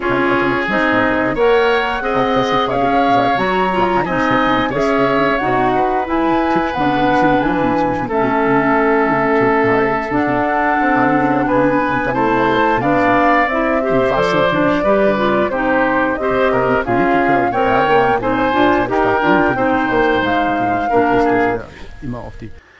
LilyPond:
<<
  \new Staff \with { instrumentName = "flute" } { \time 4/4 \tempo 4 = 89 cis''4 dis''4 fis''2 | f''4 ais''4 gis''4 e''4 | fis''4 gis''4 fis''4 gis''4 | e''2. fis''4~ |
fis''4 gis''4 a''4 f''4 | e''4 d''2 c''4 | dis''4 f''4 g''4 gis''4 | g''2 f''2 | }
  \new Staff \with { instrumentName = "oboe" } { \time 4/4 gis'2 cis''4 dis''4 | cis''2 dis''4 cis''4~ | cis''8 b'2.~ b'8 | a'1~ |
a'4 b'4 c''4 d''4~ | d''8 c''4. b'4 g'4 | c''8 ais'8 gis'4 cis''4 c''4 | ais'4 c''2 ais'8 gis'8 | }
  \new Staff \with { instrumentName = "clarinet" } { \time 4/4 f'4 dis'4 ais'4 gis'4~ | gis'4 fis'8 f'8 dis'4 gis'4 | fis'4 e'4 d'2 | cis'2. d'4~ |
d'2 e'4 d'4 | e'8 g'8 a'8 d'8 g'8 f'8 dis'4 | g'4 f'4 ais'4 dis'8 f'8 | g'8 f'8 dis'2 d'4 | }
  \new Staff \with { instrumentName = "bassoon" } { \time 4/4 cis'4 c'4 ais4 c'4 | cis'4 fis4 c'4 cis'4 | dis'4 e'4 b4 e4 | a2. d'4 |
c'4 b4 a4 b4 | c'4 f4 g4 c4 | c'4 cis'4 c'8 ais8 c'8 d'8 | dis'8 d'8 c'8 ais8 gis4 ais4 | }
>>